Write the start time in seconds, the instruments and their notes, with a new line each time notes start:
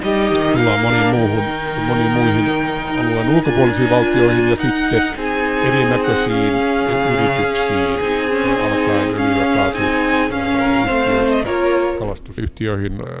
0.00 cello G3, viola D#4, violin G4 D#5
0.31 cello D#3
0.56 cello A#3, violin A#4 F5
0.88 viola D4
1.12 cello D#3, viola D#4, violin G5
2.88 cello D#4
3.42 cello D4, viola F4, violin G#5
3.75 viola D#4
4.00 viola F4
4.56 cello D#4, viola D#4, violin F#5
5.14 cello C4, violin G#4 G#5
6.02 violin F#5
6.29 cello C#4, viola C#4, violin F5
6.88 cello C#3
7.42 cello C#4
8.00 cello C4, viola D#4, violin G#5
8.30 viola C#4
8.57 viola D#4
9.15 viola C#4, cello C#4, violin F5
9.73 cello C4, viola D#4, violin G#5
10.29 cello C#4, viola C#4, violin F5
10.59 violin A#4
10.85 cello A3, viola C4, violin C5
11.30 violin D#5
11.44 cello A#3, viola F4, violin A#4 C#5